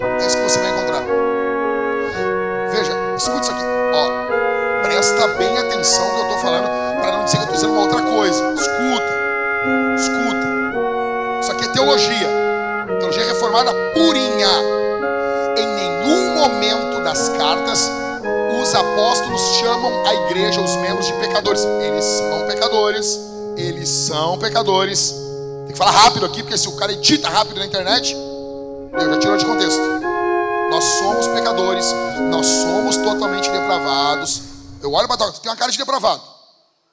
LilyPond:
<<
  \new Staff \with { instrumentName = "trumpet" } { \time 4/4 \tempo 4 = 56 b'4 cis''2 dis''4 | f''4 fis''8 ais''8 gis''4 fis''4 | f''2 fis''4 f''4 | dis''2 f''2 |
fis''4 gis''4 ais''4 gis''4 | fis''4. f''2~ f''8~ | f''2. fis''4 | gis''4 fis''2 f''4 | }
  \new Staff \with { instrumentName = "horn" } { \time 4/4 fis'4. gis'8 ais'4 b'4~ | b'4 cis''4 dis''4 ais'8 c''8 | cis''1~ | cis''4 c''4 cis''2~ |
cis''4 b'4 ais'8 c''8 cis''8 ais'8 | c''4. cis''2~ cis''8~ | cis''2. c''8 ais'8 | gis'4 cis''4 gis'2 | }
  \new Staff \with { instrumentName = "trombone" } { \time 4/4 dis'4 cis'4 fis'2 | gis'4 fis'4. f'8 fis'4 | gis'2 fis'4 gis'4 | ais'4 gis'2. |
cis'4 dis'8 f'8 fis'8 dis'8 f'4 | dis'4 gis'2.~ | gis'2. fis'4 | f'2 dis'4 cis'4 | }
  \new Staff \with { instrumentName = "tuba" } { \time 4/4 b4 ais4 fis4 b4 | ais8 gis8 ais4 b8 cis'8 dis'4 | cis'4 c'4 ais4 gis4 | fis4 gis4 cis'4 b4 |
ais4 gis4 fis4 f8 fis8 | gis2 cis2~ | cis2 cis'4 dis'4 | f'4 ais4 c'4 cis'4 | }
>>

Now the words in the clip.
É isso que você vai encontrar. Veja, escute isso aqui. Ó, presta bem atenção que eu estou falando, para não dizer que eu estou dizendo uma outra coisa. Escuta, escuta. Isso aqui é teologia. Teologia reformada purinha. Em nenhum momento das cartas, os apóstolos chamam a igreja, os membros, de pecadores. Eles são pecadores, eles são pecadores. Tem que falar rápido aqui, porque se o cara edita rápido na internet, Deus já tirou de contexto. Nós somos pecadores, nós somos totalmente depravados. Eu olho para tu tem uma cara de depravado.